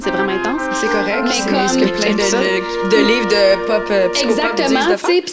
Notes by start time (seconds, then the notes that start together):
0.00 C3 D#4 G4 C5
0.27 F4 G#4
0.54 C4 D#4 G4
0.84 A#3 D4
1.08 A3 C4 F4
1.35 G3 G4
1.64 F3 F4 A4
2.05 D5
2.17 A#3 A#4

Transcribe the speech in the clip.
C'est vraiment intense. C'est correct. Mais c'est comme- ce que plein de, de livres de pop euh, Exactement, de tu